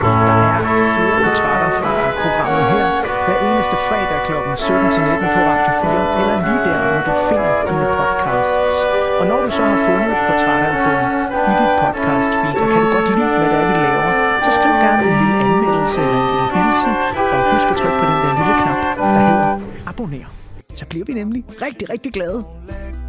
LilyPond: <<
  \new Staff \with { instrumentName = "flute" } { \time 4/4 \tempo 4 = 98 a'4 cis''4 dis''4 e''8 gis''8 | fis''4 d''2~ d''8 e''8~ | e''8 fis''4 e''2 d''8~ | d''8 cis''4 d''2 e''8~ |
e''8 fis''2 g''4 a''8~ | a''4. fis''2 g''8~ | g''8 ais''4. a''2 | g''4 a''2 g''4 | }
  \new Staff \with { instrumentName = "oboe" } { \time 4/4 e'4 a'2 b'4 | cis''4 b'2~ b'8 a'8~ | a'4. b'4 fis'4. | gis'8 ais'4 b'2 a'8~ |
a'2~ a'8 b'4 a'8~ | a'8 cis''4 d''2~ d''8~ | d''4. d'8 dis''4 d''8 c''8 | b'4 e''4 d''8 c''8 b'4 | }
  \new Staff \with { instrumentName = "trombone" } { \time 4/4 cis'4 e'4 fis'4 e'8 dis'8 | cis'4 fis'2~ fis'8 e'8~ | e'8 d'2 cis'4 d'8 | e'8 fis'2 g'4 e'8~ |
e'8 d'4 cis'4 d'4 e'8~ | e'8 a'2. d'8~ | d'8 g'2~ g'8 fis'4 | g'2 fis'4 d'4 | }
  \new Staff \with { instrumentName = "double bass" } { \time 4/4 a,4 a4 gis8 fis8 gis4 | ais4 b2~ b8 cis'8~ | cis'8 d'4 gis8 fis8 gis8 ais8 b8~ | b8 fis4 b2 cis'8~ |
cis'8 d'4 cis'4 b4 cis'8~ | cis'8 a4 d'4. c'8 ais8 | a8 g4. c'4 d'4 | e'8 d'8 c'4 d'4 g4 | }
>>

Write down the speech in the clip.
Der er flere portrætter fra programmet her hver eneste fredag kl. 17-19 på Radio 4, eller lige der, hvor du finder dine podcasts. Og når du så har fundet portrætalbum i dit podcast feed, og kan du godt lide, hvad det er, vi laver, så skriv gerne en lille anmeldelse eller en lille hilsen, og husk at trykke på den der lille knap, der hedder abonner. Så bliver vi nemlig rigtig, rigtig glade.